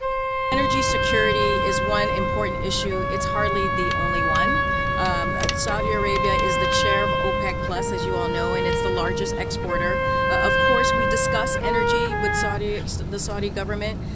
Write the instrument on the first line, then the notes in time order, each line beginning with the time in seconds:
oboe
0.00 C5
2.89 C#5
5.76 C5
7.74 A#4
9.67 C5
11.61 A#4
12.09 G#4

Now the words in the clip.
Energy security is one important issue. It's hardly the only one. Um, Saudi Arabia is the chair of OPEC Plus, as you all know, and it's the largest exporter. Uh, of course, we discuss energy with Saudi, the Saudi government,